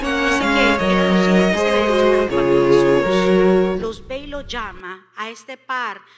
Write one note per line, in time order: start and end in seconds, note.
0.00 0.40 A#3
0.00 0.75 C#4
0.00 1.51 C#5
0.00 0.41 F#5
0.41 0.79 G#3
0.41 0.78 F5
0.78 1.52 F#3
0.78 1.53 A#4
0.78 2.28 D#5
1.52 2.27 G#3
1.52 1.88 G#4
1.52 2.30 C5
1.88 2.26 F#4
2.29 3.03 C#3
2.29 3.05 F4
2.29 3.02 G#4
2.29 3.80 C#5
3.02 3.78 F#3
3.02 3.80 F#4
3.02 3.77 A#4